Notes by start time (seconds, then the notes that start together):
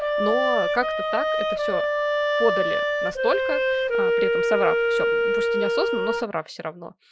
0.00 D5
0.80 D#5
1.57 D5
3.14 C5
3.89 A#4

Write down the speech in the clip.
Но как-то так это все подали настолько, а, при этом соврав все, пусть и неосознанно, но соврав все равно,